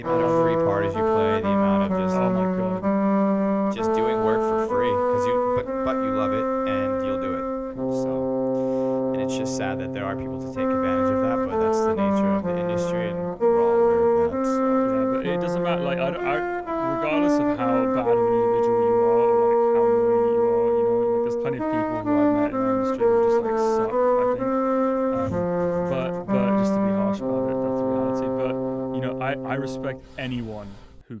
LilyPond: \new Staff \with { instrumentName = "bassoon" } { \time 4/4 \tempo 4 = 64 e4 a8 g8 fis4 g4 | a4 b4 c'2~ | c'16 c2. c'8.~ | c'16 a8 g8 f4 ais4 c'8.~ |
c'16 f4 f'8 e'8 d'8 c'8 ais8.~ | ais2. dis'8 d'8 | c'8 ais8 a8 b8 c'4 f4 | g4 c2. | }